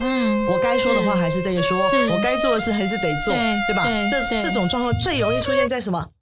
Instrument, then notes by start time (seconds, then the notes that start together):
violin
0.00 C5
1.56 C#5
2.07 D#5
2.58 F5
5.17 D#5
5.44 C#5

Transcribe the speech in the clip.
嗯，我该说的话还是得说，我该做的事还是得做，对，对吧？对，这这种状况最容易出现在什么？